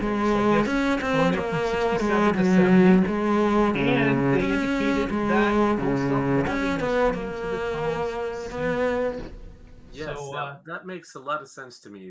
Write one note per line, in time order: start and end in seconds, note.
0.00 0.65 G#3
0.65 0.99 C#4
1.01 1.34 C4
1.34 2.00 A#3
2.00 2.34 G#3
2.34 3.02 F#3
3.07 3.74 G#3
3.74 4.40 C#3
4.40 5.08 C#4
5.10 5.77 G#3
5.77 6.46 C#3
6.47 6.79 C#4
6.79 7.13 B3
7.13 8.50 A#3
8.50 9.18 B3